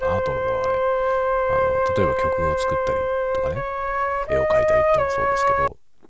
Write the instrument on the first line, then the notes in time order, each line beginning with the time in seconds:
flute
0.00 C5
3.54 C#5
4.26 D#5
4.98 C#5